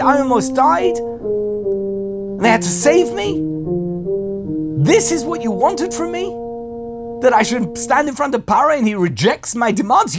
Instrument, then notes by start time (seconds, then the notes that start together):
tuba
0.00 C4
0.79 A#3
1.22 G#3
1.62 G3
2.43 F3
2.82 A#3
3.24 D#3
3.65 F3
4.04 G3
4.44 D#3
4.84 A#3